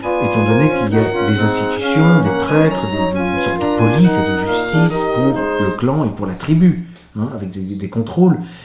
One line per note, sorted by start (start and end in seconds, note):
0.00 0.46 B3
0.00 0.89 F4
0.00 0.46 D5
0.00 0.90 G#5
0.46 0.68 A#3
0.46 0.89 C5
0.68 0.90 C#4
0.89 1.13 D#4
0.89 1.09 F#4
0.89 1.32 A#4
0.89 1.80 F#5
1.09 1.36 C#4
1.09 1.32 F4
1.32 1.79 C4
1.32 1.79 D#4
1.32 2.21 G#4
1.79 2.01 C#4
1.79 2.89 C#4
1.79 2.24 F5
2.01 2.23 B3
2.24 2.46 A#3
2.24 2.46 A#4
2.24 2.46 F#5
2.46 2.68 G#3
2.46 2.65 B4
2.46 2.69 G#5
2.65 3.11 F#3
2.65 3.32 C#5
2.65 3.14 A#5
2.89 3.11 D#4
3.11 3.55 C#4
3.11 4.00 F4
3.11 3.59 G#5
3.33 3.55 B4
3.55 4.01 D4
3.55 4.66 A#4
3.55 3.78 A#5
3.78 4.00 G#5
4.00 4.67 D#4
4.00 4.46 D#4
4.00 4.46 F#5
4.46 4.88 A#2
4.46 4.89 F5
4.69 4.91 D4
4.69 4.91 G#4
4.88 5.33 D#3
4.88 5.80 D#4
4.88 5.34 G4
4.88 5.34 D#5
5.34 5.81 G#3
5.34 5.78 G#4
5.34 5.79 C5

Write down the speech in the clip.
étant donné qu'il y a des institutions, des prêtres, une sorte de police et de justice pour le clan et pour la tribu, hein, avec des, contrôles.